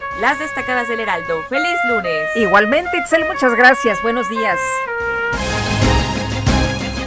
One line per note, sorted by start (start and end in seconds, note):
0.00 1.51 C#5
1.53 2.03 F5
2.03 2.80 D#5
2.84 3.10 F5
3.10 3.33 D#5
3.33 4.35 C#5
4.35 4.86 C5
4.86 5.38 A#4